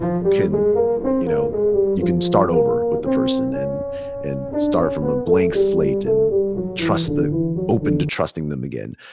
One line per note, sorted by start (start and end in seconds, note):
0.00 0.23 F3
0.23 0.48 G3
0.52 0.75 G#3
0.75 1.00 A#3
1.03 1.26 C4
1.26 1.51 A#3
1.51 1.73 G#3
1.73 1.98 G3
2.01 2.51 F3
2.52 3.02 A#3
3.04 3.51 C4
3.51 4.52 C#4
4.52 4.77 D4
4.80 5.02 C#4
5.02 5.26 B3
5.26 5.51 A3
5.53 6.04 G3
6.05 6.30 A3
6.30 6.55 G3
6.55 6.79 F#3
6.79 7.04 E3
7.07 7.31 D3
7.31 7.55 E3
7.55 7.80 F#3
7.80 8.06 D3